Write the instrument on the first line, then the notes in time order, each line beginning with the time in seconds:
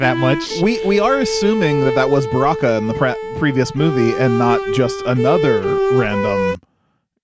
violin
0.00 E4
0.49 A4
3.75 G4
5.16 A4
5.62 G4
6.09 B4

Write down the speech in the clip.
that much. We we are assuming that that was Baraka in the pre- previous movie and not just another random